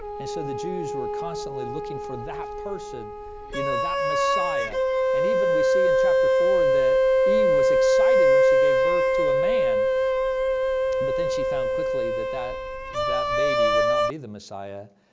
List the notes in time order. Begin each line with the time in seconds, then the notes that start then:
0.00 G#4
3.52 C#5
4.72 C5
12.94 D5